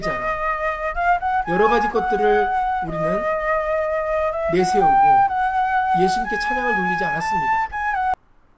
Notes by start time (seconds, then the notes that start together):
0.01 D#5
0.94 F5
1.19 F#5
1.44 G#5
1.93 F#5
2.87 D#5
4.31 E5
4.56 F#5
4.80 G5
5.28 F#5
6.24 G#5
7.19 A5
7.71 G#5
7.94 F#5